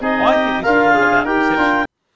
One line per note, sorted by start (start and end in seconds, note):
0.00 0.62 C4
0.00 0.62 D#4
0.00 0.30 G#4
0.00 0.62 D#5
0.30 0.61 G4
0.62 1.24 D4
0.62 1.23 F4
0.62 0.93 A#4
0.62 1.25 F5
0.93 1.25 G#4
1.23 1.55 D#4
1.23 1.57 G4
1.23 1.86 A#4
1.23 1.86 G5
1.57 1.86 D4
1.57 1.86 F4